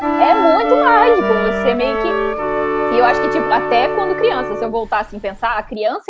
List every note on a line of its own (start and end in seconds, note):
0.00 0.30 D4
0.00 0.60 E4
0.00 0.87 E5
0.00 0.58 A5
0.30 0.59 C#4
0.58 1.18 D4
0.58 1.16 A4
0.58 1.18 F5
0.87 1.76 D5
1.16 1.77 G3
1.16 1.75 A#4
1.16 2.07 E5
1.77 2.36 A3
1.77 2.04 A4
1.77 2.36 C#5
2.04 2.34 G4
2.04 4.74 D5
2.36 4.74 D3
2.36 4.75 F#4
2.36 4.74 A4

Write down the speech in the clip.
é muito mágico. Você meio que... E eu acho que, tipo, até quando criança, se eu voltar assim pensar, a criança